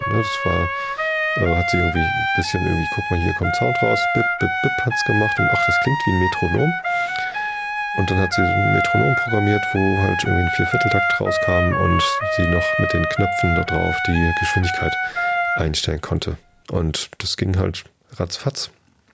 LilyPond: \new Staff \with { instrumentName = "trumpet" } { \time 4/4 \tempo 4 = 123 cis''2 dis''4 f''4 | g''4 gis''2 f''4~ | f''4 fis''4 gis''4 f''4 | ais''4 gis''8 fis''8 f''8 fis''8 gis''4~ |
gis''4 f''2 fis''4 | gis''4 fis''4 f''4 dis''4 | cis''4 dis''2 f''4 | fis''4 gis''4 fis''4 f''4 | }